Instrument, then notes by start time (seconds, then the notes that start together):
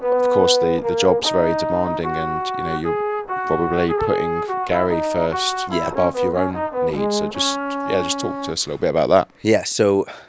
trombone
0.00 B3
0.81 A#3
1.24 D#4
2.03 F#4
2.84 G#4
3.28 F#4
3.88 G#4
3.99 A4
4.07 G#4
4.48 F#4
4.71 E4
4.89 D#4
5.32 F#4
5.70 E4
5.94 C#4
6.13 B3
6.32 C#4
6.53 D#4
6.71 B3
6.94 G#3
7.33 C#4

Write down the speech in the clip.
of course the the job's very demanding, and you know you're probably putting Gary first Yeah. above your own needs. So just yeah, just talk to us a little bit about that. Yeah, so